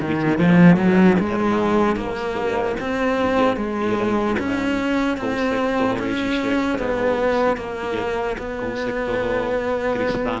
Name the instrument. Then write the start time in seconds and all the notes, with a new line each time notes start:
cello
0.00 D#3
0.38 F3
0.76 F#3
1.19 G#3
1.96 A#3
2.80 C4
3.56 G#3
4.39 C#4
5.17 C4
5.99 C#4
6.78 B3
7.56 A#3
8.38 B3